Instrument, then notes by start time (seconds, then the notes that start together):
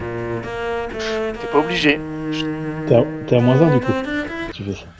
cello
0.00 A#2
0.43 A#3
0.92 A3
1.34 A#3
1.81 D#3
3.38 B3
3.82 C4
4.04 D4
4.28 E4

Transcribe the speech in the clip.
T'es pas obligé. T'es à, t'es à moins 1 du coup. Tu fais ça.